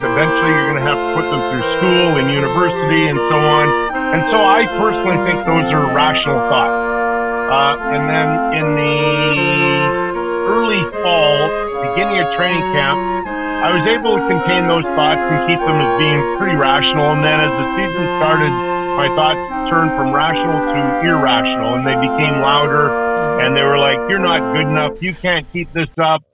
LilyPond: <<
  \new Staff \with { instrumentName = "flute" } { \time 4/4 \tempo 4 = 77 c''4 f''4 g''4 a''4 | ais''4 g''4 f''4. dis''8 | d''2 f''4 d''4 | c''4 cis''4 dis''4 f''4 |
ais''4 gis''4 fis''4 f''4 | g''8 gis''16 ais''16 g''2 a''4~ | a''4 g''4. f''8 dis''4 | f''8 dis''8 d''2 c''4 | }
  \new Staff \with { instrumentName = "oboe" } { \time 4/4 g'4 c''2. | d''4 c''4. ais'8 a'4 | f'2.~ f'8 ais'8 | a'4 ais'4 c''4 cis''4~ |
cis''4 c''4 ais'4 gis'4 | cis''4 c''2.~ | c''2 g'2 | f'1 | }
  \new Staff \with { instrumentName = "clarinet" } { \time 4/4 e'4 f'4 ais'4 a'8 g'8 | f'4 dis'4 f'4 c'4 | ais2 c'4 d'8 dis'8 | f'2 gis'2 |
fis'8 f'8 dis'4 cis'8 dis'8 f'4~ | f'2 e'4 f'4~ | f'4 dis'4 d'4 c'4~ | c'4 ais2 c'4 | }
  \new Staff \with { instrumentName = "bassoon" } { \time 4/4 ais4 a4 e4 f4 | ais4 c'8 ais8 a8 g8 f4 | ais2 a4 ais4 | f4 ais4 gis4 cis4 |
fis4 gis4 ais8 c'8 cis'8 c'8 | ais4 c'2 f4~ | f4 c'4 b4 c'4 | a4 ais2 a4 | }
>>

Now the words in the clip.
Eventually, you're going to have to put them through school and university and so on. And so, I personally think those are rational thoughts. Uh, and then in the early fall, beginning of training camp, I was able to contain those thoughts and keep them as being pretty rational. And then as the season started, my thoughts turned from rational to irrational and they became louder. Mm-hmm. And they were like, You're not good enough. You can't keep this up.